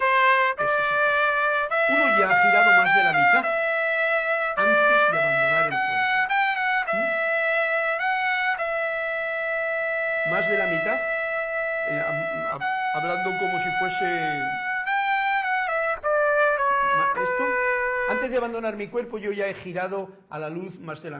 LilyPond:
\new Staff \with { instrumentName = "trumpet" } { \time 4/4 \tempo 4 = 105 c''4 d''2 e''4 | f''4 g''8 f''8 e''2 | d''4 e''4 fis''4 g''8 fis''8 | e''2 fis''4 e''4~ |
e''1~ | e''2 fis''2~ | fis''2 g''4 fis''8 e''8 | d''4 cis''4 b'2 | }